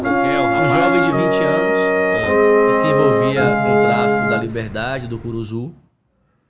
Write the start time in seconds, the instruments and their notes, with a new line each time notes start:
0.00 trombone C#4, tuba C#4, horn F4, trumpet F5
1.11 tuba F#3, horn A#4, trumpet D#5
2.24 tuba G#3, trombone C4, horn G#4
3.35 tuba C#3, trombone G#3, trumpet F5